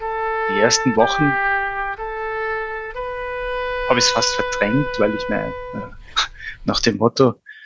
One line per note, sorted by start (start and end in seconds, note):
0.00 0.98 A4
0.98 1.97 G4
1.97 2.94 A4
2.94 5.89 B4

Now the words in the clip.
die ersten Wochen habe ich es fast verdrängt, weil ich mir äh, nach dem Motto,